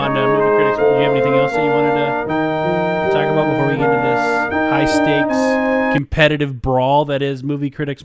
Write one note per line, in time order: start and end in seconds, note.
0.00 0.75 G#3
0.00 1.15 D#4
0.00 0.76 G#4
0.00 0.38 C#5
0.39 0.77 C5
0.76 1.50 A3
0.76 1.51 C5
0.76 2.27 F5
1.15 1.52 C4
1.50 2.25 A#3
1.50 2.27 D4
1.50 5.27 A#4
2.26 2.63 D#3
2.26 3.77 D#4
2.26 3.78 G5
2.63 3.01 F3
3.03 3.39 G3
3.39 3.74 D#3
3.74 4.49 A#3
3.74 4.51 D4
3.80 4.50 F5
4.50 4.88 D#4
4.50 5.98 D#4
4.50 5.25 G5
4.90 5.28 D4
5.27 5.98 C4
5.27 5.98 C5
5.27 5.98 G#5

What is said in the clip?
on to movie critics? Do you have anything else that you wanted to talk about before we get into this high stakes competitive brawl that is movie critics